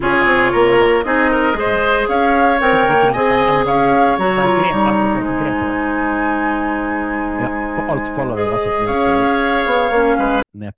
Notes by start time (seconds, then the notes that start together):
0.00 C#4 F4 G#4 C#5
0.25 C4
0.52 A#3 A#4
1.02 C4 D#4 G#4 D#5
1.30 A#4
1.52 G#3 G#4
1.58 C5
2.08 C#4 C#5 F5
2.60 C4 A#4 G5
2.87 A#3
3.11 C4 G#4 D#5 G#5
3.65 C#4 C#5 F5
4.18 F#3 F#4 A#5
4.42 F4
4.69 G3 D#4
5.19 G#3 C5 G#5
8.34 G#4 D#5
8.86 C#4 C#5 F5
9.65 B3
9.89 A#3 C#4
10.18 G#3 B4